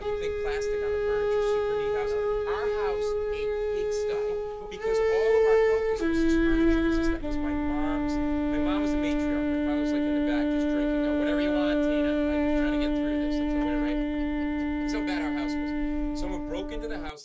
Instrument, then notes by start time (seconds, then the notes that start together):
viola
0.01 G#4
4.80 A4
5.99 E4
7.21 D4